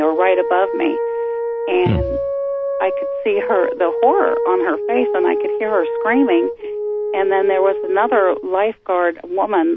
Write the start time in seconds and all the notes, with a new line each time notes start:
0.00 A#4
1.88 C#5
3.30 B4
3.76 A#4
4.70 G#4
5.61 A#4
6.59 G#4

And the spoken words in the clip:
or right above me. And hmm. I could see her, the horror on her face, and I could hear her screaming. And then there was another lifeguard, woman